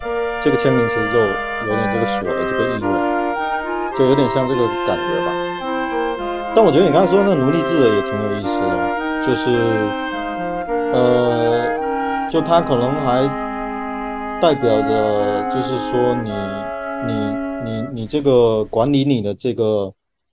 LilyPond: <<
  \new Staff \with { instrumentName = "flute" } { \time 4/4 \tempo 4 = 107 f''2. g''8 f''8 | dis''4 f''4 g''8 gis''8 ais''4 | a''2 g''4 f''4~ | f''4 e''2 f''4 |
g''2 f''2 | g''8 f''8 g''4 dis''2~ | dis''2 f''4 fis''4 | gis''4 e''2. | }
  \new Staff \with { instrumentName = "oboe" } { \time 4/4 d''1 | c''4 ais'2 c''4~ | c''1~ | c''8 ais'8 c''2 ais'4~ |
ais'4 c''2 ais'4~ | ais'8 gis'8 ais'4 gis'2~ | gis'1~ | gis'1 | }
  \new Staff \with { instrumentName = "clarinet" } { \time 4/4 ais'2. b'4 | g'4 f'4 dis'8 f'8 g'4 | f'2 e'4 f'8 e'8 | f'4 g'2 f'4 |
dis'2. d'4 | dis'4 cis'4 c'2~ | c'2 cis'4 dis'8 cis'8 | dis'4 cis'2. | }
  \new Staff \with { instrumentName = "bassoon" } { \time 4/4 ais2 gis4 g4 | c'4 d'4 dis'4 e'4 | f'4 f4 c'8 ais8 gis4 | cis'4 c'2 d'4 |
dis'4 c'4 gis8 f8 ais4 | dis2 gis2~ | gis2 cis'4 c'4~ | c'4 cis'2. | }
>>